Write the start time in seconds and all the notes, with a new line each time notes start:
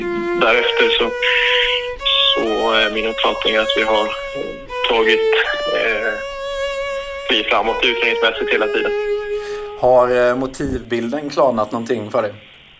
0.00 F4
0.51 A#4
0.98 B4
1.99 C#5
2.45 D#5
2.94 C#5
4.68 B4
4.95 A4
5.44 D5
5.86 C#5
7.63 B4
7.82 A#4
8.35 G#4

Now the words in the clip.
därefter så, så är min uppfattning att vi har eh, tagit kliv framåt utredningsmässigt hela tiden. Har motivbilden klarnat någonting för dig?